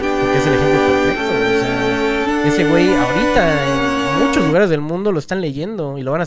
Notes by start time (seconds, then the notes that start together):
0.00 B3 D4 G4 G5
1.15 A3 C#4 A4
2.25 D4 F#5
2.86 B4
3.40 A#3 C#4 C#5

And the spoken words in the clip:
porque es el ejemplo perfecto. O sea, ese güey ahorita en muchos lugares del mundo lo están leyendo y lo van a